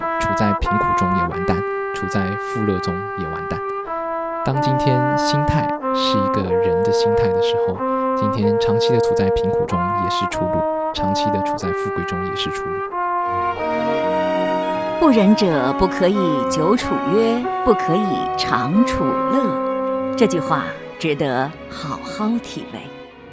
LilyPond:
\new Staff \with { instrumentName = "trombone" } { \time 4/4 \tempo 4 = 93 e'4 f'4 g'2~ | g'2 e'4 d'4~ | d'4 c'4 ais2 | c'4 ais2 f'4 |
dis'4 d'4 g'2 | f'4 dis'2. | cis'4 c'4 cis'4 fis'4~ | fis'4 c'2. | }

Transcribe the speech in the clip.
处在贫苦中也完蛋，处在富乐中也完蛋。当今天心态是一个人的心态的时候，今天长期的处在贫苦中也是出路，长期的处在富贵中也是出路。不仁者不可以久处约，不可以长处乐。这句话值得好好体味。